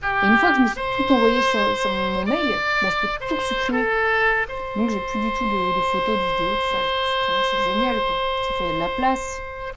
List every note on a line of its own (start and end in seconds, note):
0.02 0.75 G4
0.75 2.25 C5
2.26 3.19 D5
3.20 3.72 C5
3.72 4.47 A4
4.48 9.73 C5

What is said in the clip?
Et une fois que je me suis tout envoyé sur, sur mon mail, bah, je peux tout supprimer. Donc j'ai plus du tout de, de photos, de vidéos, tout ça, j'ai tout supprimé, c'est génial quoi. Ça fait de la place.